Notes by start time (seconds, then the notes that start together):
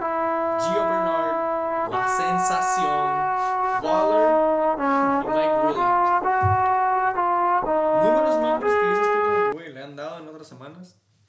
0.00 E4
1.92 F#4
3.83 D#4
4.77 C#4
5.26 D#4
5.74 F4
6.23 F#4
7.15 F4
7.65 D#4
8.61 G#4